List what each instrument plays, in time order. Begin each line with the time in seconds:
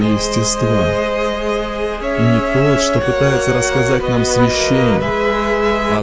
0.00 cello G#3, viola G#4, violin C5 D#5
2.00 cello C#4, violin C#5 E5
3.00 cello A#3, viola F#4, violin F#5
3.99 cello B3, violin B4 D#5
4.52 cello A#3
5.00 cello G#3, viola G#4, violin E5